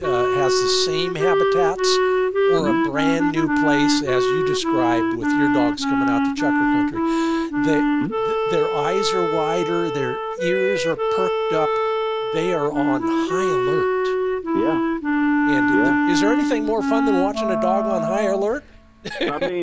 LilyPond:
\new Staff \with { instrumentName = "clarinet" } { \time 4/4 \tempo 4 = 104 fis'2 g'4 fis'4 | g'8 e'8 cis'8 d'16 e'16 d'4 fis'4 | e'4 d'4 cis'4 d'4 | e'4 d'4 a'2~ |
a'2 b'4 a'4~ | a'2 d'8 e'8 fis'4~ | fis'4 e'4 d'2~ | d'4 cis'4 a2 | }